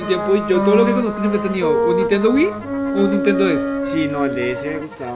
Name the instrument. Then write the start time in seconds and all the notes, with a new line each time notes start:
bassoon
0.00 G#3
0.51 G3
1.03 G#3
1.60 A#3
2.10 G#3
2.62 C#4